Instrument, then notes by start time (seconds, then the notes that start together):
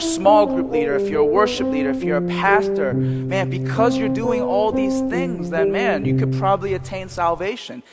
tuba
0.00 E4
0.24 D4
0.44 C4
0.70 A#3
0.89 G3
1.12 A3
1.33 B3
1.57 C4
2.01 F3
2.45 G3
2.91 C3
3.75 C4
4.23 B3
4.71 C4
5.11 F3
5.56 G3
6.03 C3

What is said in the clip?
small group leader, if you're a worship leader, if you're a pastor, man, because you're doing all these things, then man, you could probably attain salvation.